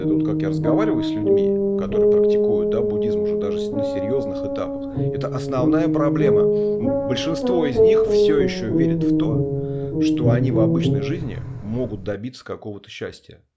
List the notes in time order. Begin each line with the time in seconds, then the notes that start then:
0.00 D#3
0.64 D#4
1.24 G3
1.91 G#3
3.72 C#4
4.96 C#3
5.58 D#3
6.18 G#3
6.84 C#4
7.42 B3
7.75 A3
8.06 G#3
8.38 F#3
8.70 E3
8.97 D#3
9.31 C#3
9.92 D#3
10.23 B2
10.51 E3
10.83 C#3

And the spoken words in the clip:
Это вот как я разговариваю с людьми, которые практикуют да, буддизм уже даже на серьезных этапах. Это основная проблема. Большинство из них все еще верит в то, что они в обычной жизни могут добиться какого-то счастья.